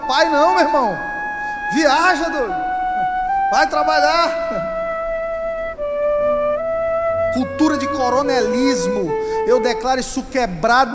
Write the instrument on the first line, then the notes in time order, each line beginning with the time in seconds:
flute
0.00 A5
0.83 G#5
2.47 F#5
3.27 G5
3.72 F#5
4.11 E5
5.77 D5
6.56 E5
7.39 C#5
8.22 B4
9.05 A4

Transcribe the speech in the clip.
pai, não, meu irmão. Viaja, doido. Vai trabalhar cultura de coronelismo. Eu declaro isso quebrado